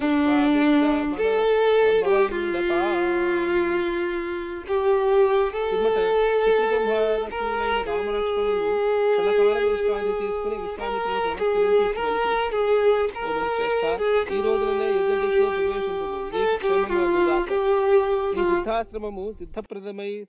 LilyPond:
\new Staff \with { instrumentName = "violin" } { \time 4/4 \tempo 4 = 103 d'2 a'4. g'8 | f'1 | g'4. a'2~ a'8~ | a'8 ais'4 gis'2~ gis'8~ |
gis'2~ gis'8 ais'4 gis'8~ | gis'8 ais'4 gis'4 ais'4. | gis'8 g'2.~ g'8 | a'8 g'8 f'4 g'4. f'8 | }